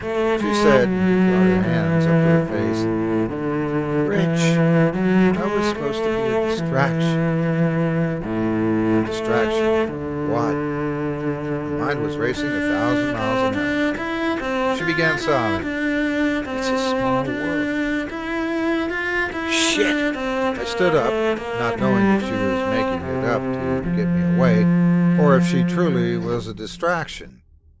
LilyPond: \new Staff \with { instrumentName = "cello" } { \time 4/4 \tempo 4 = 73 a8 gis8 fis4 e4 a,4 | d4 e4 fis8 gis8 a4 | e2 a,4 a4 | d2. d'4 |
c'8 d'8 e'8 c'8 f'8 e'8 d'4 | c'4 d'4 e'4 f'8 e'8 | d'8 c'8 ais8 a8 ais8 g8 c'4 | c4 f2. | }